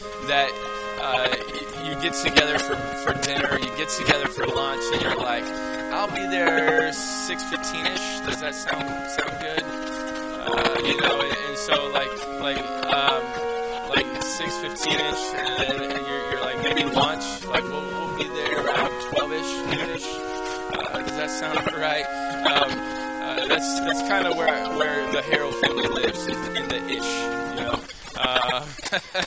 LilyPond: <<
  \new Staff \with { instrumentName = "flute" } { \time 4/4 \tempo 4 = 69 dis''2 f''2 | dis''4 cis''4 dis''4 f''4 | dis''2 f''4 dis''4 | cis''4 dis''4 f''4 fis''4 |
gis''4 fis''4 f''2 | ais''4 gis''2 fis''4~ | fis''4 f''4 gis''4 f''4~ | f''8 dis''8 cis''4 c''8 ais'4. | }
  \new Staff \with { instrumentName = "oboe" } { \time 4/4 c''2 cis''2 | c''4 ais'4 gis'2~ | gis'1 | ais'8 cis''4 c''8 cis''2 |
c''4 ais'8 c''8 cis''4. b'8 | ais'4 dis''4 cis''8 b'8 ais'4 | gis'2.~ gis'8 ais'8 | c''4. ais'8 a'4 f'4 | }
  \new Staff \with { instrumentName = "clarinet" } { \time 4/4 gis'1~ | gis'8 fis'8 f'4 dis'4 cis'4 | c'2 cis'4 dis'4 | f'4 gis'2 ais'4 |
dis'8 f'8 fis'4 gis'4 cis'4 | fis'2 f'4 fis'4 | dis'4 cis'4 dis'4 cis'4 | c'4 f'4 dis'8 cis'4. | }
  \new Staff \with { instrumentName = "bassoon" } { \time 4/4 gis2 cis'2 | gis4 ais4 c'4 cis'4 | gis2 cis'4 c'4 | ais4 gis4 cis'8 c'8 ais4 |
c'8 gis8 dis'4 cis'8 b8 ais8 gis8 | fis4 b4 cis'4 dis'4 | c'4 cis'4 c'4 cis'4 | a4 ais4 f4 ais,4 | }
>>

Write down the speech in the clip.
that uh, you get together for, for dinner, you get together for lunch, and you're like, I'll be there 6.15 ish. Does that sound, sound good? Uh, you know, and, and so like, like, um, like 6.15 ish, and then you're, you're like, maybe lunch, like we'll, we'll be there around 12 ish, noonish. Uh, does that sound all right? Um, uh, that's kind of where where the Harold family lives is in the ish, you know. Uh,